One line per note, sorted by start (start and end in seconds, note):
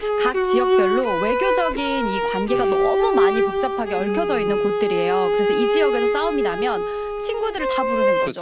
0.00 0.34 G#4
0.34 1.03 F#4
1.03 1.74 B4
1.76 2.46 A#4
2.46 3.85 G4
3.85 7.55 G#4
7.58 8.28 C5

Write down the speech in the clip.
각 지역별로 외교적인 이 관계가 음. 너무 많이 복잡하게 얽혀져 음. 있는 곳들이에요. 그래서 이 지역에서 싸움이 나면 친구들을 다 부르는 거죠.